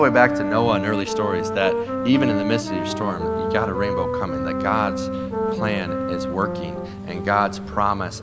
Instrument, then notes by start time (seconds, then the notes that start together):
bassoon
0.00 D4
1.05 A3
1.59 A#3
1.85 C4
2.11 D4
2.64 D#4
3.17 A3
3.71 B3
4.25 C4
5.30 A3
5.55 F3
5.85 C4
6.37 F3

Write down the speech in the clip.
way back to Noah and early stories that even in the midst of your storm, you got a rainbow coming, that God's plan is working and God's promise